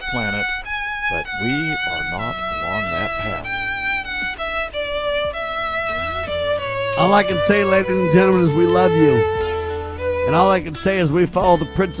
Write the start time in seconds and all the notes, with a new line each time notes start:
0.00 F#5
0.65 G#5
1.24 F#5
2.18 E5
3.43 G5
4.04 F#5
4.38 E5
4.73 D5
5.33 E5
6.27 D5
6.58 C#5
7.20 D5
7.51 C#5
7.83 B4
8.45 A4
9.97 B4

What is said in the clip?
planet. But we are not along that path. All I can say, ladies and gentlemen, is we love you. And all I can say is we follow the Prince